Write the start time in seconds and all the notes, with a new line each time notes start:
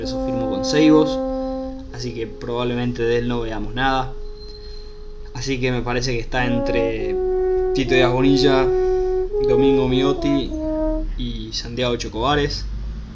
0.00 C4
1.87 G#4
6.36 C#4
6.97 F#4
7.85 F4
8.14 F#4
9.29 G#4
9.88 F#4
10.17 E4
10.48 D#4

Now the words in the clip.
eso firmó con Seibos. Así que probablemente de él no veamos nada. Así que me parece que está entre Tito Díaz Bonilla, Domingo Miotti y Santiago Chocobares.